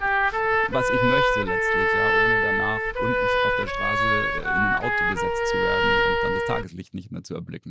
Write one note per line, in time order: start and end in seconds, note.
0.00 0.31 G4
0.31 0.68 A4
0.72 1.46 B4
1.46 2.94 A4
2.95 3.66 B4
3.66 4.40 C#5
4.43 4.80 F#4
4.81 5.15 G#4
5.15 6.63 A#4